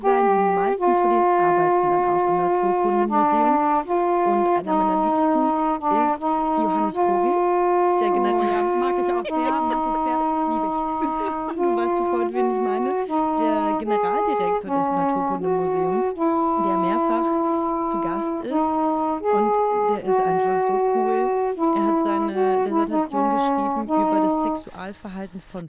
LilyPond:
\new Staff \with { instrumentName = "saxophone" } { \time 4/4 \tempo 4 = 78 g'4 f'2. | d'4 f'4 dis'4. d'8 | dis'4 f'2. | dis'2. f'4 |
fis'4 dis'4 gis'4 cis'4 | fis'4 e'2. | dis'4 gis'4 fis'2 | e'4 fis'8 e'16 dis'16 cis'4 dis'4 | }